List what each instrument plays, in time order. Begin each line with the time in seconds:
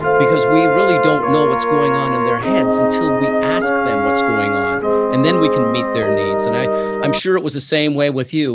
0.00 tuba A3, trombone F4, horn C5, trumpet F5
1.20 tuba A#3, horn A#4, trumpet C#5
2.41 tuba C4, trombone D#4, horn G#4, trumpet D#5
3.60 tuba C#4, trombone C#4, trumpet F5
4.81 tuba G#3, trombone C4, trumpet D#5
6.00 tuba G3, trombone D#4, horn A#4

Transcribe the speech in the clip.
because we really don't know what's going on in their heads until we ask them what's going on, and then we can meet their needs. And I, I'm sure it was the same way with you.